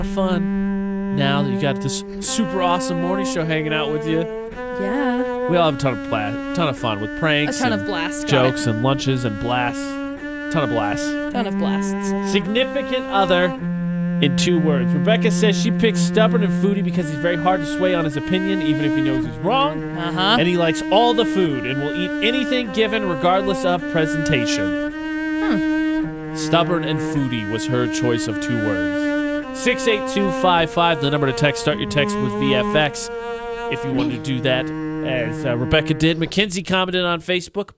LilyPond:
\new Staff \with { instrumentName = "cello" } { \time 4/4 \tempo 4 = 53 g2 c'4 a4 | b4 cis'4 d'2 | cis'4 d'4 g4 c'4 | f2. d'4 |
dis'4 dis4 dis'4 d'4 | c'4 d'4 dis'4 dis4 | dis'4 d'4 c'4 ais4 | gis4 ais4 dis2 | }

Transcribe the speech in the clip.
of fun now that you got this super awesome morning show hanging out with you. Yeah. We all have a ton of bla- ton of fun with pranks, A ton of blast, jokes, and lunches and blasts. Ton of blasts. Ton of blasts. Significant other in two words. Rebecca says she picks stubborn and foodie because he's very hard to sway on his opinion, even if he knows he's wrong. Uh huh. And he likes all the food and will eat anything given, regardless of presentation. Hmm. Stubborn and foodie was her choice of two words. 68255, the number to text. Start your text with VFX if you want to do that, as uh, Rebecca did. Mackenzie commented on Facebook,